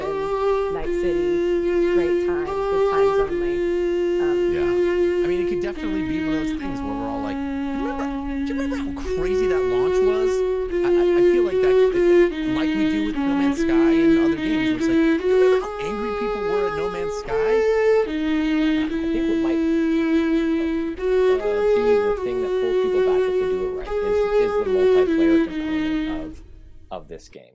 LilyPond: \new Staff \with { instrumentName = "viola" } { \time 4/4 \tempo 4 = 73 g'4 f'2 g'4 | f'2. dis'4 | cis'2. fis'4~ | fis'4 f'4 fis'8 f'8 dis'4 |
cis'8 e'4 dis'8 e'8 fis'8 gis'4~ | gis'4 a'4 dis'4 e'4~ | e'4. fis'8 gis'4 fis'4~ | fis'4 gis'4 fis'8 e'8 dis'4 | }